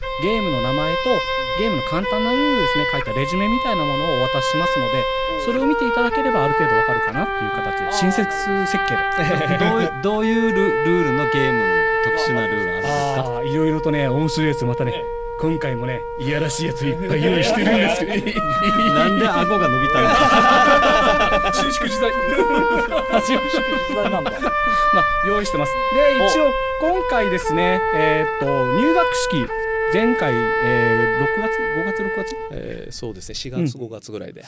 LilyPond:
\new Staff \with { instrumentName = "oboe" } { \time 4/4 \tempo 4 = 59 c''2 b'4 c''4~ | c''4. ais'8 a'4 g'4~ | g'2 a'2~ | a'4 ais'2.~ |
ais'2 dis''4 d''4~ | d''4. c''8 ais'8 c''4. | d''4 c''4. b'8 a'4 | b'4 a'2. | }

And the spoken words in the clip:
ゲームの名前とゲームの簡単なルールですね書いたレジュメみたいなものをお渡ししますのでそれを見ていただければある程度わかるかなっていう形であー親切設計で。どういどういうルルールのゲーム特殊なルールあるんですか？いろいろとね面白いやつまたね、ええ今回もねいやらしいやついっぱい用意してるんです。なんで顎が伸びたんだ。収縮時代。収縮時代なんだ。まあ用意してます。でお一応今回ですねえーっと入学式 前回、えー、6月5月6月？えーそうですね。4月、5月ぐらいで、はい。